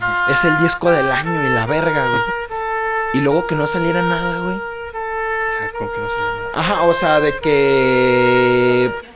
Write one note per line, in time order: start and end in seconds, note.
0.00 0.78 F4
0.84 1.24 G4
1.24 1.65 A4
1.66 2.48 A#4
2.49 3.29 A4
3.29 4.93 A#4
4.93 5.73 A4
5.73 6.55 A#4
6.59 7.41 C5
7.41 9.02 A#4